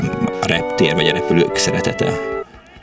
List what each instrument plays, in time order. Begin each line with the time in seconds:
0.00 tuba F#3, trombone C#4, horn A#4, trumpet F#5
0.49 tuba B3, trombone D4, horn B4
0.98 tuba A3, horn F#4
1.46 tuba G3, horn B4, trumpet E5
1.94 tuba A3, trombone C#4, horn A4
2.20 horn G4